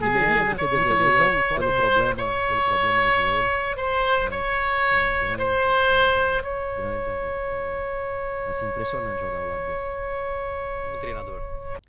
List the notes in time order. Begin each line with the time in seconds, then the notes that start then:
0.00 G#4
0.57 C#5
1.60 C5
2.17 C#5
3.76 C5
4.30 C#5
5.38 C5
6.42 C#5